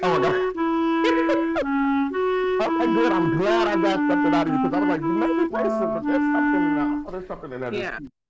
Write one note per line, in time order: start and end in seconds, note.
0.00 0.52 F#4
0.54 1.59 E4
1.60 2.10 C#4
2.10 2.62 F#4
2.64 3.43 E4
3.43 3.69 F4
3.69 3.93 E4
3.93 4.44 D4
4.44 4.70 C4
4.70 4.96 D4
4.98 5.50 E4
5.50 6.01 A3
6.01 7.05 D4